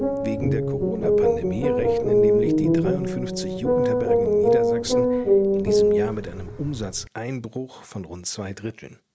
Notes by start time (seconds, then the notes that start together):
0.00 C#4
0.41 C#3
0.80 F#3
1.02 G#3
1.22 A#3
1.41 F#3
1.62 B3
1.83 A#3
2.04 G#3
2.43 D#3
2.64 E3
2.82 F#3
3.64 B3
4.06 A#3
4.24 G#3
4.43 A#3
4.89 B3
5.25 G3
5.65 G#3